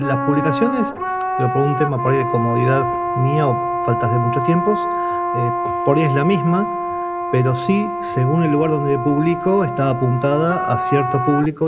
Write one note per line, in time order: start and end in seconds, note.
0.00 0.95 C#4
0.96 1.91 F#4
1.92 10.48 F4
10.48 11.44 F#4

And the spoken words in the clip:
las publicaciones, pero por un tema por ahí de comodidad mía o faltas de muchos tiempos, eh, por ahí es la misma, pero sí, según el lugar donde publico, está apuntada a cierto público